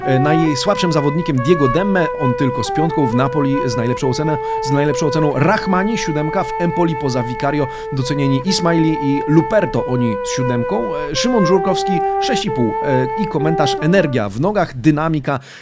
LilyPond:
\new Staff \with { instrumentName = "flute" } { \time 4/4 \tempo 4 = 135 fis'4 b'2 cis''4 | b'2 g'8 a'8 b'4~ | b'4 a'2 b'4 | a'1~ |
a'2 b'4 a'4~ | a'2 b'2~ | b'4 c''4 g'2 | a'2 g'4 d'4 | }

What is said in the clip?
najsłabszym zawodnikiem Diego Demme, on tylko z piątką. W Napoli z najlepszą oceną, z najlepszą oceną Rahmani, siódemka, w Empoli poza Vicario docenieni Ismaili i Luperto, oni z siódemką, Szymon Żurkowski 6,5 i komentarz energia w nogach, dynamika